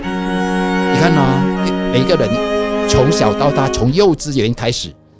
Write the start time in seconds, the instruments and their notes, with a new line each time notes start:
0.00 cello F#3, viola C#4, violin A#4 F#5
1.55 violin D#5
2.31 cello G#3, viola C4, violin G#4
3.48 violin F#4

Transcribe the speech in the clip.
嗯，你看呢、哦，每个人。从小到大，从幼稚园开始